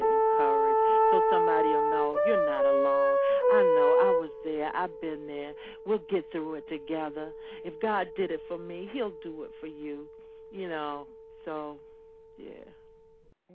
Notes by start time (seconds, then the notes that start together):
0.00 A4
2.14 D5
2.56 C#5
3.41 B4
4.25 A4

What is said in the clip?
encouraged, so somebody will know you're not alone. I know I was there, I've been there. We'll get through it together. If God did it for me, He'll do it for you. You know, so yeah. Mm,